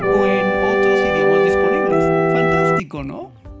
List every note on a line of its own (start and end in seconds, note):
0.00 1.87 G3
0.00 2.80 B3
0.00 2.80 G4
0.00 1.89 D5
1.87 2.80 E3
1.87 2.80 E5